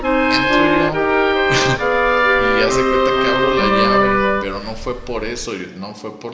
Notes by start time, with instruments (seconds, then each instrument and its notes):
0.00 bassoon C4, clarinet D#4, oboe C5 G#5
0.48 bassoon D4, clarinet F4
0.92 bassoon D#4, clarinet G4, oboe A#4 G5
1.35 oboe C5
1.77 bassoon B3, clarinet G#4, oboe D5 F5
2.24 clarinet G4
2.68 bassoon C4, oboe C5 D#5
3.12 bassoon C3
3.55 bassoon G3, oboe D5
4.01 oboe B4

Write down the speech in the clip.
entro yo y hace cuenta que abro la llave, pero no fue por eso, no fue por